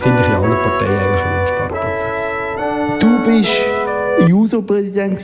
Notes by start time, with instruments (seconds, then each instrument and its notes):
0.00 tuba B3, trombone D4, horn F#4, trumpet B4
0.42 trombone E4, trumpet C#5
0.85 trombone F#4, horn B4, trumpet D5
1.70 tuba C#4, trombone E4, horn A4, trumpet E5
2.57 tuba D4, trombone D4, trumpet F#5
3.00 trombone C#4
3.41 tuba G#3, trombone B3, horn B4, trumpet E5
3.86 trumpet D5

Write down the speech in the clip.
finde ich in allen Parteien eigentlich einen wünschbaren Prozess. Du bist JUSO-Präsident,